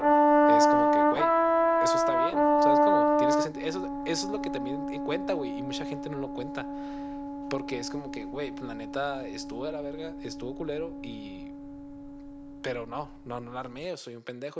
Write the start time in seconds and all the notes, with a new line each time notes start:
0.00 D4
1.18 E4
2.32 D4
3.47 C#4